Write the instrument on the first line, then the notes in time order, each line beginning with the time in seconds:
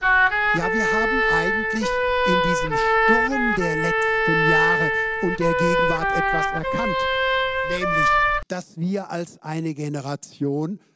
oboe
0.01 F#4
0.30 G#4
0.61 A4
1.81 B4
2.70 A4
3.30 G#4
3.59 A4
5.40 B4
6.00 G4
6.63 C5
7.80 D5